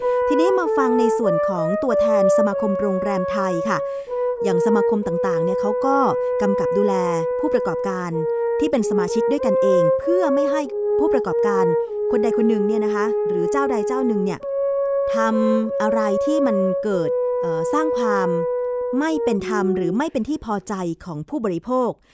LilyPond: \new Staff \with { instrumentName = "horn" } { \time 4/4 \tempo 4 = 96 b'4 a'4 d''8 dis''8 d''4 | cis''2~ cis''8 b'8 ais'4 | b'1~ | b'4 ais'4 gis'8 ais'8 c''4 |
cis''4 gis'4 ais'4 gis'4~ | gis'2. cis''4~ | cis''8 c''8 cis''2 b'4~ | b'2~ b'8 ais'8 fis'4 | }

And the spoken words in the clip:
ทีนี้มาฟังในส่วนของตัวแทนสมาคมโรงแรมไทยค่ะอย่างสมาคมต่างๆ เนี่ยเขาก็กำกับดูแลผู้ประกอบการที่เป็นสมาชิกด้วยกันเอง เพื่อไม่ให้ผู้ประกอบการคนใดคนหนึ่งเนี่ยนะคะ หรือเจ้าใดเจ้าหนึ่งเนี่ยทำอะไรที่มันเกิดสร้างความไม่เป็นธรรมหรือไม่เป็นที่พอใจของผู้บริโภค